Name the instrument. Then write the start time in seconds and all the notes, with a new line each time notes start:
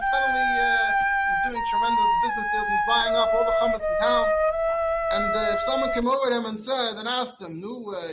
flute
0.00 G5
1.54 A#5
2.27 G#5
3.03 E5
3.79 D#5
4.51 E5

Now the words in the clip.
Suddenly, uh, he's doing tremendous business deals. He's buying up all the chametz in town. And uh, if someone came over to him and said and asked him, "No, uh,